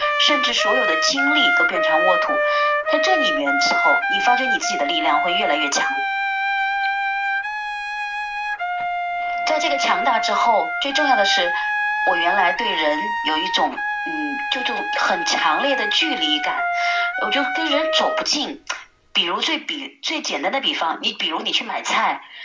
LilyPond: \new Staff \with { instrumentName = "trumpet" } { \time 4/4 \tempo 4 = 105 d''4 dis''4 f''4 dis''4 | d''4 dis''4 f''4 g''4 | f''2 g''2~ | g''4 gis''2 f''4~ |
f''2. g''4 | gis''2 ais''2 | gis''1 | fis''4 f''4 fis''4 dis''4 | }